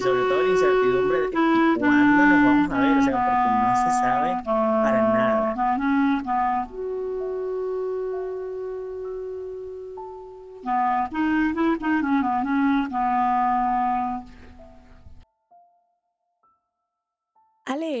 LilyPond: \new Staff \with { instrumentName = "clarinet" } { \time 4/4 \tempo 4 = 135 fis'2. e'4 | d'2 cis'4 b4~ | b2 a2~ | a8 b8 cis'4 b4 fis'4~ |
fis'1~ | fis'1 | b4 dis'4 e'8 dis'8 cis'8 b8 | cis'4 b2. | }